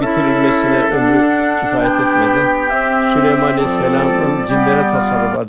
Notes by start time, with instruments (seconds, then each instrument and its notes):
0.00 bassoon C#4, clarinet E4, oboe A4, flute E5
0.90 bassoon D4, clarinet D4, flute F#5
1.79 bassoon B3, oboe G4, flute G5
2.69 clarinet C4, bassoon C4, flute E5
3.58 bassoon F3, oboe A4, flute D5
4.47 bassoon G3, clarinet B3, oboe G4
4.92 oboe F4